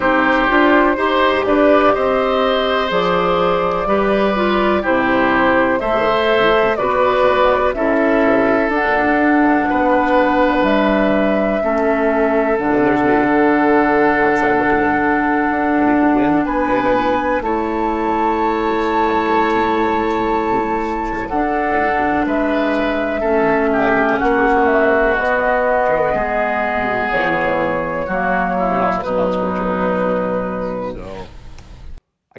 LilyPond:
<<
  \new Staff \with { instrumentName = "flute" } { \time 4/4 \tempo 4 = 62 c''4. d''8 dis''4 d''4~ | d''4 c''4 e''4 d''4 | e''4 fis''2 e''4~ | e''4 fis''2.~ |
fis''4 gis''4 a''2~ | a''2 fis''4 e''4~ | e''4 fis''8 e''8 dis''2 | cis''2 b'2 | }
  \new Staff \with { instrumentName = "oboe" } { \time 4/4 g'4 c''8 b'8 c''2 | b'4 g'4 c''4 b'4 | a'2 b'2 | a'1~ |
a'4 b'4 cis''2~ | cis''2 a'4 b'4 | a'8 g'8 fis'2 gis'4~ | gis'4 fis'8 e'8 dis'2 | }
  \new Staff \with { instrumentName = "clarinet" } { \time 4/4 dis'8 f'8 g'2 gis'4 | g'8 f'8 e'4 a'4 fis'4 | e'4 d'2. | cis'4 d'2.~ |
d'2 e'2~ | e'2 d'2 | cis'2 b2~ | b4 ais4 fis2 | }
  \new Staff \with { instrumentName = "bassoon" } { \time 4/4 c'8 d'8 dis'8 d'8 c'4 f4 | g4 c4 a4 b4 | cis'4 d'4 b4 g4 | a4 d2. |
d'4 b4 a2~ | a2 d'4 gis4 | a4 ais4 b4 gis4 | e4 fis4 b,2 | }
>>